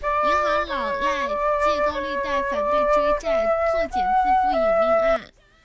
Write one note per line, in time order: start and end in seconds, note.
0.02 0.66 D5
0.67 1.27 C#5
1.27 1.92 D5
1.93 2.55 C#5
2.55 3.19 D5
3.23 3.87 E5
3.91 4.53 F#5
4.53 5.16 E5